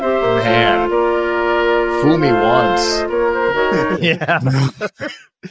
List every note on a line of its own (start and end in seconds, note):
0.00 0.20 C4
0.00 0.44 G4
0.00 0.89 C5
0.00 0.43 E5
0.20 0.42 A#3
0.43 0.89 A3
0.43 3.53 F4
0.43 0.87 F5
0.89 2.21 A#3
0.89 2.19 A#4
0.89 2.19 D5
2.19 3.09 A3
2.19 3.08 C5
2.19 2.85 F5
2.87 3.09 D#5
3.08 3.53 A#3
3.08 3.96 A#4
3.08 3.32 C#5
3.32 3.54 C5
3.53 3.96 D#3
3.53 3.73 F#4
3.53 3.96 C#5
3.73 3.95 D#4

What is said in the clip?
man, fool me once. Yeah.